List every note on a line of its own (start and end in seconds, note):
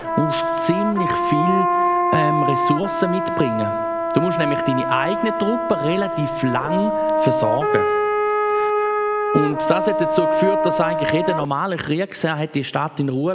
0.00 0.95 E4
0.95 2.83 F4
2.83 6.64 E4
6.66 7.61 D#4
7.61 9.51 G#4
9.52 11.42 D#4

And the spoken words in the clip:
willst, musst du ziemlich viel ähm, Ressourcen mitbringen. Du musst nämlich deine eigenen Truppen relativ lang versorgen. Und das hat dazu geführt, dass eigentlich jeder normale Kriegsherr hat die Stadt in Ruhe